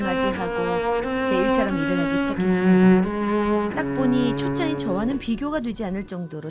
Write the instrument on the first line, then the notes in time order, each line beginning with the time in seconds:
cello
0.00 C4
0.36 A#3
1.03 C4
1.68 C#4
2.37 F#3
3.03 G#3
3.74 C#3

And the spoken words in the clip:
맞이하고 제 일처럼 일을 하기 시작했습니다. 딱 보니 초짜인 저와는 비교가 되지 않을 정도로